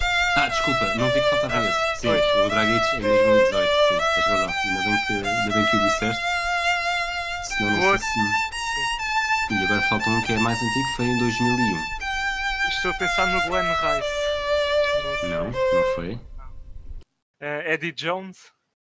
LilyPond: \new Staff \with { instrumentName = "violin" } { \time 4/4 \tempo 4 = 120 f''4 e''4 d''4 e''4 | d''4 e''4 c''4 d''4 | e''4 g''4. f''8 e''4 | f''2. g''4 |
a''4 ais''4 a''4 g''4 | a''8 g''16 a''16 ais''4 a''2 | g''2 f''4 e''4 | d''2. c''4 | }